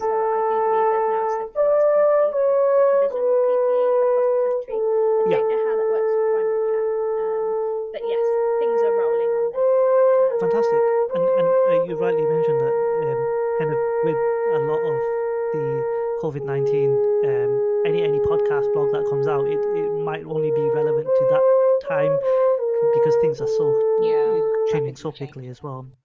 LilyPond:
\new Staff \with { instrumentName = "horn" } { \time 4/4 \tempo 4 = 77 a'2 d''4 cis''4 | b'2 a'2~ | a'2~ a'16 ais'4.~ ais'16~ | ais'16 c''4 ais'4 c''4 ais'8.~ |
ais'1~ | ais'4 gis'2.~ | gis'2 ais'4 c''4 | cis''8 c''8 ais'4 a'2 | }